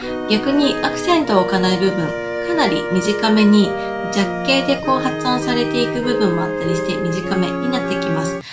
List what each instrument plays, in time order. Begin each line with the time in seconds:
0.00 tuba B3, clarinet D#4, trumpet F#4, violin D#5
0.60 trumpet G#4
1.21 tuba A#3, clarinet F4, trumpet A#4, violin D5
3.01 tuba G#3
3.58 tuba G3, clarinet A#3, violin D#5
4.20 tuba F3
4.80 tuba D#3, clarinet D#4, trumpet G#4
5.40 trumpet G4
6.02 tuba G#3, trumpet G#4, violin C5
6.62 tuba G3
7.20 tuba F3, clarinet C#4, violin C#5
7.83 trumpet G4